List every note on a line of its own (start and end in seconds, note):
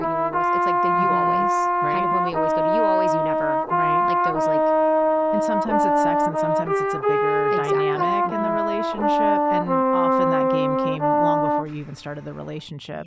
0.00 0.32 E4
0.32 2.32 F4
2.34 3.67 D#4
3.69 4.34 F4
4.34 5.68 D#4
5.69 6.32 D4
6.32 6.65 D#4
6.65 6.99 G4
7.02 7.65 G#4
7.65 7.97 G4
7.97 8.30 F4
8.30 8.97 E4
9.00 9.65 D4
9.65 10.98 C4
10.98 11.65 D4